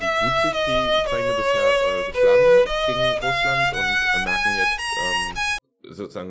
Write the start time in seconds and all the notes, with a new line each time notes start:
0.00 E5
0.53 D#5
1.05 C#5
2.14 B4
2.66 D#5
3.21 F5
3.73 F#5
4.26 G#5
4.78 A#5
5.35 G#5